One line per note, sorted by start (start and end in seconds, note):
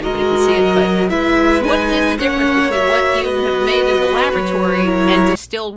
0.00 0.57 G#3
0.00 1.07 F#4
0.00 1.10 A#4
0.00 1.09 D#5
0.57 1.10 F#3
1.09 2.18 G#3
1.09 1.62 E4
1.09 2.17 B4
1.09 1.63 E5
1.63 2.18 D#4
1.63 2.17 G#5
2.17 3.20 A#3
2.17 2.72 C#4
2.17 3.24 C#5
2.17 2.71 F#5
2.71 4.84 F#4
2.71 3.22 E5
3.20 4.27 B3
3.20 4.85 B4
3.20 4.29 D#5
4.31 5.35 F#3
4.31 5.35 C#5
4.84 5.35 E4
4.84 5.35 A#4